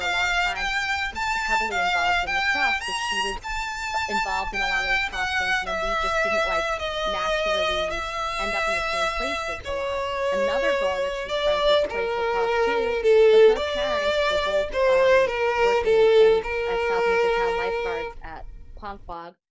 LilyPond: \new Staff \with { instrumentName = "violin" } { \time 4/4 \tempo 4 = 106 f''4 g''4 a''4 f''4 | g''4 ais''4 a''2 | g''4 fis''4 e''2 | dis''2 e''2~ |
e''4 cis''2. | d''4 ais'2 a'4 | d''2 c''4 ais'4 | a'4 ais'2. | }